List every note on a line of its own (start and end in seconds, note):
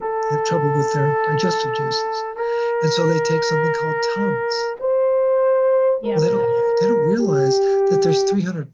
0.01 2.36 A4
2.36 4.76 A#4
4.80 6.00 C5
6.03 7.18 A#4
7.18 8.38 G4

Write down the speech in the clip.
they have trouble with their digestive juices. And so they take something called Tums. Yeah. Well, they don't, they don't realize that there's 300